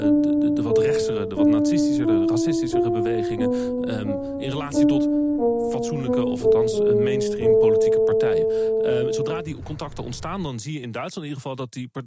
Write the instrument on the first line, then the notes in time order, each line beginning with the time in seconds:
tuba
0.00 D4
0.67 A3
1.36 D4
2.03 E4
2.72 F4
3.38 B3
4.04 C#4
4.73 D4
5.38 A#3
6.06 B3
6.42 A3
6.72 G#3
7.40 A3